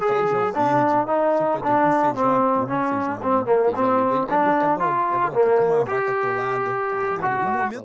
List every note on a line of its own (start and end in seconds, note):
0.00 0.53 G#4
0.54 1.07 D4
1.07 1.60 D#4
1.63 2.15 D4
2.15 2.67 C4
2.67 3.20 C#4
3.22 3.45 C4
3.45 3.71 A#3
3.75 4.28 C4
4.29 4.79 D4
4.79 5.32 F4
5.33 5.86 A#3
5.86 7.19 G4
7.21 7.71 F#4